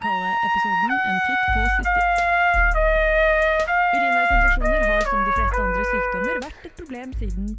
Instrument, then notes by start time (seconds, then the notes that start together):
trumpet
0.00 A#5
0.89 F#5
1.84 F5
2.74 D#5
3.67 F5
4.60 D#5
5.05 C#5
5.52 B4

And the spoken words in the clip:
kalle episoden En titt på cystitt. Urinveisinfeksjoner har som de fleste andre sykdommer vært et problem siden